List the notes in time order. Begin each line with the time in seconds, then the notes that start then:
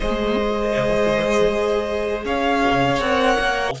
0.00 G#3 G#4 C5 D#5
2.24 C#4 C#5 F5
2.99 C4 A#4 F#5
3.38 A#3